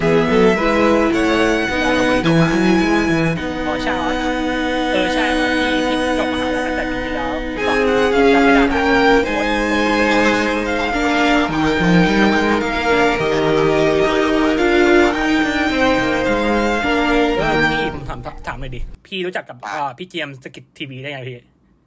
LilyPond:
<<
  \new Staff \with { instrumentName = "violin" } { \time 4/4 \tempo 4 = 107 e''2 fis''2 | gis''2 fis''2~ | fis''1~ | fis''4. gis''8 fis''8 f''4 g''8~ |
g''8 gis''2~ gis''8 f''4~ | f''8 g''2 f''4 dis''8~ | dis''2 f''4 g''4~ | g''4 f''2 g''4 | }
  \new Staff \with { instrumentName = "violin" } { \time 4/4 gis'8 a'8 b'4 cis''4 b'4~ | b'1~ | b'1~ | b'4. gis'2 ais'8~ |
ais'8 c''2. ais'8~ | ais'1~ | ais'1 | c''2 ais'2 | }
  \new Staff \with { instrumentName = "viola" } { \time 4/4 b4 e'2 dis'4 | e'2 dis'2~ | dis'1~ | dis'2~ dis'8 cis'4.~ |
cis'8 dis'2. d'8~ | d'8 dis'2~ dis'8 d'8 g'8~ | g'2 f'4 dis'4~ | dis'2 d'4 ais4 | }
  \new Staff \with { instrumentName = "cello" } { \time 4/4 e8 fis8 gis4 a4 b4 | e8 fis8 gis8 e8 b2~ | b1~ | b4. c'4 cis'4 ais8~ |
ais8 gis2. ais8~ | ais8 dis8 f8 g8 gis8 ais4 dis8~ | dis4 dis'4 d'4 dis'8 d'8 | c'8 ais8 gis4 ais4 dis4 | }
>>